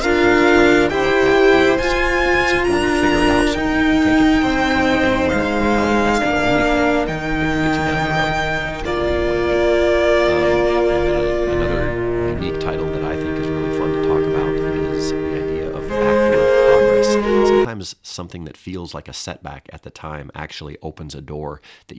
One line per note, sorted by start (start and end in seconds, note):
0.00 0.90 D4
0.00 0.90 F4
0.00 0.90 A#4
0.00 0.88 F5
0.89 1.78 E4
0.89 1.78 G4
0.89 2.67 C5
0.89 1.77 G5
1.77 2.67 F4
1.77 3.55 F4
1.77 2.63 G#5
2.63 3.55 D4
2.63 4.42 A#4
2.63 3.52 A#5
3.52 4.43 D#4
3.52 6.19 D#4
3.52 5.28 G5
4.42 5.31 C4
4.42 6.18 C5
5.28 6.21 G#3
5.28 7.05 F5
6.18 7.08 A#3
6.18 7.06 D4
6.18 15.88 A#4
7.06 8.84 D#3
7.06 8.83 D#4
7.06 8.83 G5
8.84 11.47 A#3
8.84 12.37 F4
8.84 11.93 D5
11.47 12.35 A#2
11.93 17.65 D#5
12.37 15.88 D#3
12.37 15.89 G4
15.88 16.32 G#3
15.88 17.22 G#4
15.88 17.21 C5
16.35 16.78 A#3
16.78 17.65 G#3
17.23 17.65 F#4
17.23 17.65 A#4